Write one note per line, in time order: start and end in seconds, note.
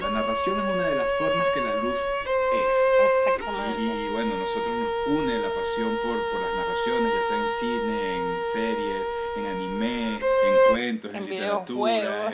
0.00 2.25 C#5
2.25 3.39 C5
3.40 10.19 A#4
10.20 10.77 C5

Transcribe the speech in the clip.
La narración es una de las formas que la luz es. Exactamente. Y, y, bueno, nosotros nos une la pasión por, por las narraciones, ya sea en cine, en series, en anime, en cuentos, en, En literatura, videojuegos.